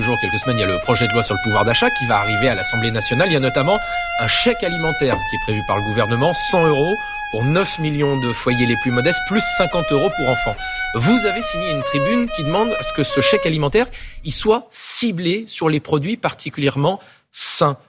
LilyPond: \new Staff \with { instrumentName = "violin" } { \time 4/4 \tempo 4 = 142 gis''4 dis''4 f''4 fis''4 | gis''4 f''4 fis''4 gis''4 | f''2. fis''4 | a''4 gis''2.~ |
gis''2. ais''4 | gis''4 fis''4 f''4 dis''4 | f''4 fis''4 f''4 dis''4 | cis''4 dis''2 cis''4 | }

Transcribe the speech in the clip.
jours, quelques semaines, il y a le projet de loi sur le pouvoir d'achat qui va arriver à l'Assemblée nationale. Il y a notamment un chèque alimentaire qui est prévu par le gouvernement, 100 euros pour 9 millions de foyers les plus modestes, plus 50 euros pour enfants. Vous avez signé une tribune qui demande à ce que ce chèque alimentaire soit ciblé sur les produits particulièrement sains.